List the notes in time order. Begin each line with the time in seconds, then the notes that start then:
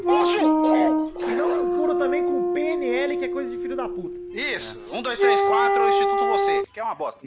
0.00 F4
0.37 D#4
1.10 F4
5.15 G4